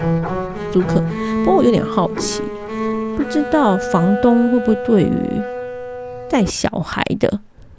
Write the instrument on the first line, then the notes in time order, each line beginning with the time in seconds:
double bass
0.00 E3
0.27 F#3
0.54 G#3
0.83 E3
1.08 A3
2.19 G#3
2.68 A3
3.22 B3